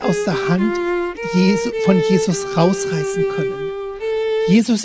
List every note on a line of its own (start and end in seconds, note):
0.01 0.30 G#4
0.30 0.58 G4
0.58 1.15 F4
1.15 1.72 A#4
1.72 2.29 A4
2.30 3.99 G4
3.99 4.56 A4